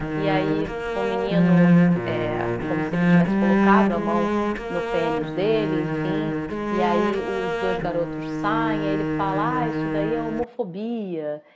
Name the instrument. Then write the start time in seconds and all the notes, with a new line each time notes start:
cello
0.00 D#3
0.67 A#3
1.30 F3
1.95 A#2
2.61 D#3
2.92 F3
3.26 G3
3.90 G#3
4.56 A#3
5.21 D#3
6.49 G#3
7.14 A#3
7.81 D#3